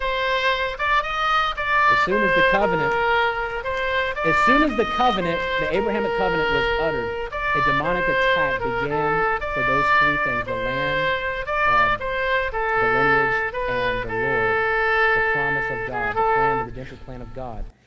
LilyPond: \new Staff \with { instrumentName = "oboe" } { \time 4/4 \tempo 4 = 115 c''4. d''8 dis''4 d''4 | c''4 ais'2 c''4 | d''4 dis''4 c''4 ais'4~ | ais'2 d''4 c''4~ |
c''8 ais'8 a'4 d''2 | c''2 d''4 c''4 | a'2 b'4 a'4~ | a'2~ a'8 gis'8 a'4 | }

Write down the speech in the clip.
As soon as the covenant as soon as the covenant, the Abrahamic covenant was uttered, a demonic attack began for those three things the land, um, the lineage, and the Lord, the promise of God, the plan, the redemptive plan of God.